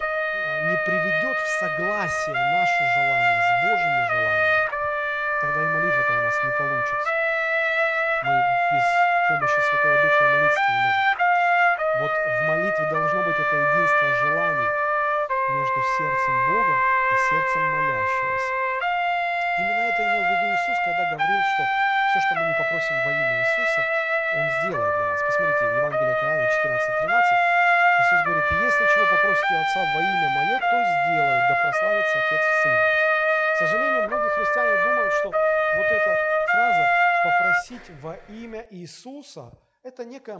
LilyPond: \new Staff \with { instrumentName = "trumpet" } { \time 4/4 \tempo 4 = 51 dis''2 f''4. dis''8 | d''2 e''4 f''4 | d''4 g''8 f''8 dis''4 d''4~ | d''4 c''2. |
f''2 g''4 e''4~ | e''4 d''4 dis''4 f''4 | d''4 g''4 f''4 dis''4~ | dis''4 d''4 dis''4 f''4 | }